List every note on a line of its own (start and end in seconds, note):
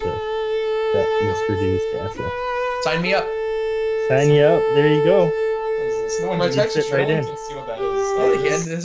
0.00 2.15 A4
2.17 3.03 B4
3.03 7.76 A4
7.76 8.62 G4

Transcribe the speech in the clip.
the that Mr. Do's Castle. Sign me up. Sign you up. There you go. What is this? No one, My can, text is no right one in. can see what that is. Yeah, Oh, they it can. is? This